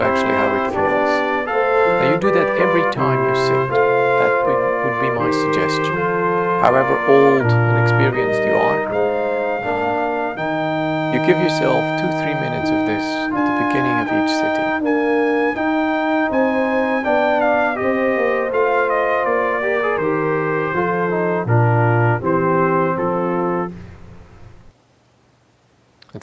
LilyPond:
<<
  \new Staff \with { instrumentName = "trumpet" } { \time 4/4 \tempo 4 = 81 c''4 d''4 f''4 d''4 | c''4 f''4 d''4 c''4~ | c''4 d''4 ais'4 dis''4 | f''2 g''2~ |
g''2 gis''4 g''4 | gis''4 g''4 gis''4 g''8 f''8 | dis''4 f''8 dis''8 d''4 c''4~ | c''4 ais'4 c''4 a'4 | }
  \new Staff \with { instrumentName = "horn" } { \time 4/4 g'2 c''4 b'4 | g'4 c''4. ais'4. | a'4 ais'4 f'4 ais'4 | c''4 ais'2.~ |
ais'1~ | ais'2 c''4 d''4 | c''2~ c''8 ais'4. | a'4 f'4 g'4 f'4 | }
  \new Staff \with { instrumentName = "trombone" } { \time 4/4 e'4 d'4 a'4 g'8 f'8 | e'4 f'2 g'4 | f'2 d'4 dis'4~ | dis'4 d'4 dis'2~ |
dis'2 f'4 dis'4 | ais4 dis'2 d'4 | g'4 f'4. g'16 gis'16 g'4 | f'8 dis'8 d'4 c'2 | }
  \new Staff \with { instrumentName = "tuba" } { \time 4/4 c'4 b4 a8 f8 g4 | c4 a4 ais4 dis4 | f4 ais4 ais,4 g4 | gis4 ais4 dis2~ |
dis4 dis'4 d'4 dis'4 | d'4 dis'4 c'4 b4 | c'8 ais8 a4 ais4 dis4 | f4 ais,4 e4 f4 | }
>>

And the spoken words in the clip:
actually how it feels. Now, you do that every time you sit. That would be my suggestion. However old and experienced you are, uh, you give yourself two, three minutes of this at the beginning of each sitting. And